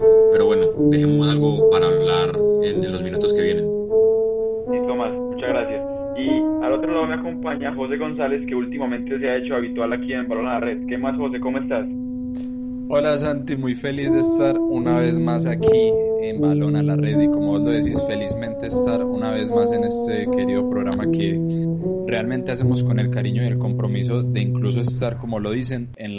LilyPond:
\new Staff \with { instrumentName = "tuba" } { \time 4/4 \tempo 4 = 77 a4 d4 a4 gis8 fis8 | gis4 a4 b4 cis'4 | dis'4 b2.~ | b1~ |
b2 e'4 e4 | a4 d4 d'4 cis'4 | b4 ais4 b4 e4 | fis4 b,2. | }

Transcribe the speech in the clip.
Pero bueno, dejemos algo para hablar en, los minutos que vienen. Sí, Tomás, muchas gracias. Y al otro lado me acompaña José González, que últimamente se ha hecho habitual aquí en Balón a la Red. ¿Qué más, José? ¿Cómo estás? Hola Santi, muy feliz de estar una vez más aquí en Balón a la Red y como vos lo decís, felizmente estar una vez más en este querido programa que realmente hacemos con el cariño y el compromiso de incluso estar, como lo dicen, en